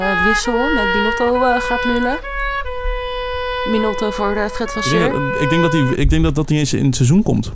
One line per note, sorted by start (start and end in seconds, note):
0.00 0.42 G#4
0.43 1.32 A#4
1.33 2.22 B4
2.22 2.64 C#5
2.64 4.63 B4
4.64 5.08 C#5
5.09 5.96 B4